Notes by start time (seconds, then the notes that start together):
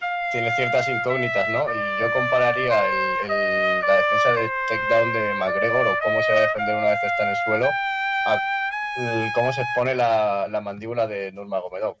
0.01 F5
1.08 E5
1.66 D5
2.70 C5
3.28 D#5
3.82 D5
4.36 C5
5.46 D5
6.00 D#5
6.58 F5
7.62 G5
8.71 G#5